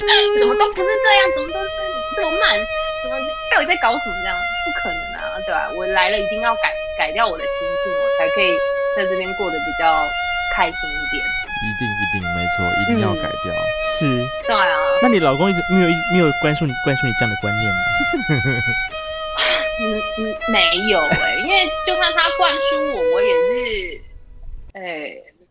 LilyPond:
\new Staff \with { instrumentName = "violin" } { \time 4/4 \tempo 4 = 81 gis'4 c''4 dis''2~ | dis''4 f''2 dis''4~ | dis''2 cis''2~ | cis''8 f''2 fis''4 gis''8~ |
gis''8 f''4 dis''2 cis''8~ | cis''8 f''2 fis''4 f''8~ | f''8 fis''4 dis''2 e''8 | fis''4 dis''4 cis''4 b'4 | }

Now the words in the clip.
怎么都不是这样，怎么都是这么慢，怎么到底在搞什么？这样不可能啊，对吧？我来了一定要改改掉我的心境，我才可以在这边过得比较开心一点。一定一定没错，一定要改掉。嗯、是，对啊。那你老公一直没有一没有灌输你灌输你这样的观念吗？嗯嗯，没有哎、欸，因为就算他灌输我，我也是，哎、欸。